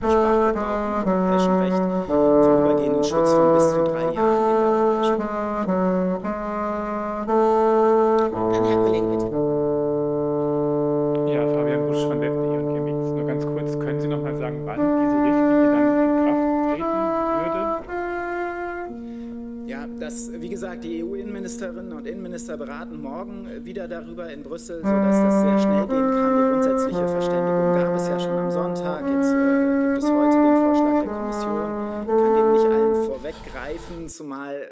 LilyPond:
\new Staff \with { instrumentName = "bassoon" } { \time 4/4 \tempo 4 = 58 a8 gis8 fis4 d4 e4 | a4 gis8 fis8 gis4 a4 | a,4 d2.~ | d2~ d16 d'4.~ d'16~ |
d'16 e'4 f'4 ais4.~ ais16~ | ais1 | g4 c'4 f2 | cis'4 d'4 gis4 a4 | }